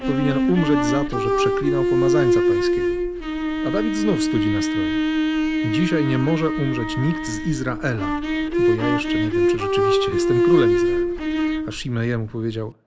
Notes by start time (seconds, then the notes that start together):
0.00 C4
0.55 D4
1.12 G4
1.62 F4
3.20 D#4
7.99 D4
8.22 D#4
8.52 F4
8.79 D4
9.03 D#4
9.31 F4
9.59 G4
10.11 F4
11.19 D#4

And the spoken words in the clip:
powinien umrzeć za to, że przeklinał pomazańca pańskiego? A Dawid znów studzi nastroje. Dzisiaj nie może umrzeć nikt z Izraela, bo ja jeszcze nie wiem, czy rzeczywiście jestem królem Izraela. A Shimejemu powiedział,